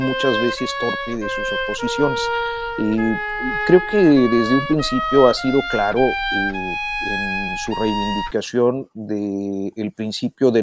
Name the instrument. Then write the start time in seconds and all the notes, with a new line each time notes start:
oboe
0.00 C5
0.56 C#5
1.20 C5
1.78 A#4
2.96 G#4
4.15 C#5
4.78 D#5
5.35 F5
5.95 G5
6.53 G#5
7.70 A#5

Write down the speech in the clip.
muchas veces torpe de sus oposiciones. creo que desde un principio ha sido claro eh, en su reivindicación del principio de